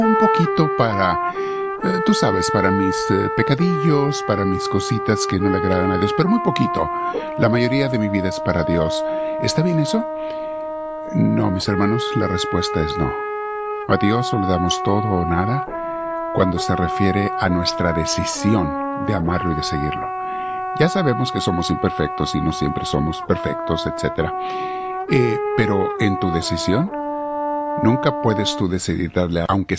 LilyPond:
\new Staff \with { instrumentName = "trombone" } { \time 4/4 \tempo 4 = 67 a'8 g'8 f'8 g'8 a'2 | g'2 gis'4 f'4 | dis'1~ | dis'4 gis'2~ gis'8 fis'8~ |
fis'4. e'4 fis'4 e'8~ | e'8 cis'4 fis'2~ fis'8~ | fis'2 e'4 fis'4 | gis'4 fis'8 e'8 d'2 | }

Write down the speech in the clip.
un poquito para, eh, tú sabes, para mis eh, pecadillos, para mis cositas que no le agradan a Dios, pero muy poquito. La mayoría de mi vida es para Dios. ¿Está bien eso? No, mis hermanos, la respuesta es no. A Dios o le damos todo o nada cuando se refiere a nuestra decisión de amarlo y de seguirlo. Ya sabemos que somos imperfectos y no siempre somos perfectos, etc. Eh, pero en tu decisión, nunca puedes tú decidir darle, aunque